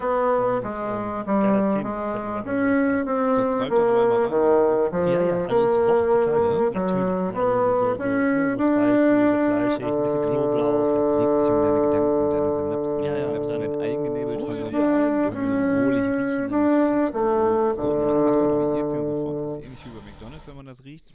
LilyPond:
\new Staff \with { instrumentName = "bassoon" } { \time 4/4 \tempo 4 = 98 b4 gis4 g4 gis4 | cis'4 c'4 ais4 dis4 | f4 ais2 fis4 | b4 cis'4 d'2 |
d1~ | d1 | d'4 cis'2 d'4 | a4 d2. | }